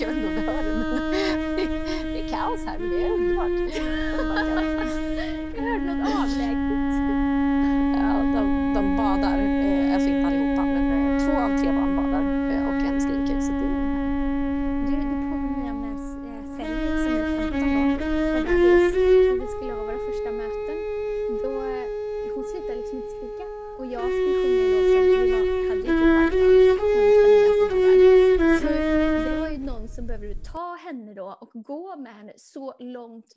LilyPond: \new Staff \with { instrumentName = "viola" } { \time 4/4 \tempo 4 = 65 dis'2. f'4 | dis'2 cis'2~ | cis'1~ | cis'1~ |
cis'2 dis'4 cis'8 dis'8 | f'8 fis'8 gis'2.~ | gis'2 fis'2 | e'8 fis'8 gis'4 fis'8. e'16 dis'4 | }